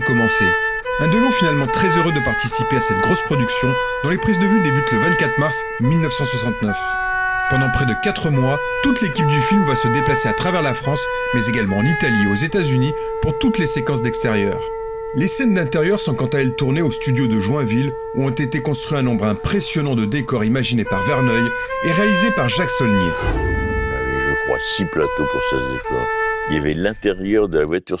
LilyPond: \new Staff \with { instrumentName = "oboe" } { \time 4/4 \tempo 4 = 72 a'4 b'4 a'8 gis'8 a'4 | b'4 a'2 b'4 | fis'2 b'4 a'4~ | a'4 b'4 gis'4 a'4~ |
a'1~ | a'1~ | a'4 b'4 c''4 b'4 | a'2 b'4 a'4 | }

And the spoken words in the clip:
commencer. Un Delon finalement très heureux de participer à cette grosse production dont les prises de vue débutent le 24 mars 1969. Pendant près de 4 mois, toute l'équipe du film va se déplacer à travers la France, mais également en Italie et aux États-Unis pour toutes les séquences d'extérieur. Les scènes d'intérieur sont quant à elles tournées au studio de Joinville, où ont été construits un nombre impressionnant de décors imaginés par Verneuil et réalisés par Jacques Saulnier. On avait, je crois, 6 plateaux pour 16 décors. Il y avait l'intérieur de la voiture